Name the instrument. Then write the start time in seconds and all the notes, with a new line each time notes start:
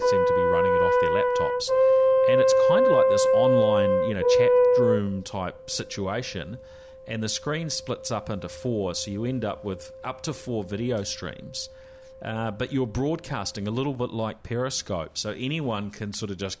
horn
0.00 B4
1.67 C5
4.20 B4
5.02 C5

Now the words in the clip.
seemed to be running it off their laptops. And it's kind of like this online, you know, chat room type situation. And the screen splits up into four, so you end up with up to four video streams. Uh, but you're broadcasting a little bit like Periscope, so anyone can sort of just